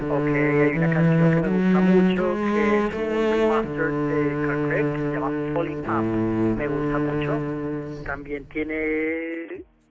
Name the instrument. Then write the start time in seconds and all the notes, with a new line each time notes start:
cello
0.00 D3
0.73 E3
1.43 F#3
2.18 G#3
2.92 A3
3.64 D3
5.84 A2
6.57 D3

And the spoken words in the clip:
Ok, hay una canción que me gusta mucho, que es un remaster de Carl Craig, que se llama Falling Up. Me gusta mucho. También tiene